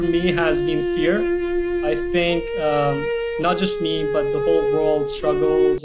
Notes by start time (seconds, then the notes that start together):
0.01 F4
2.29 A#4
3.45 G#4
5.21 F#4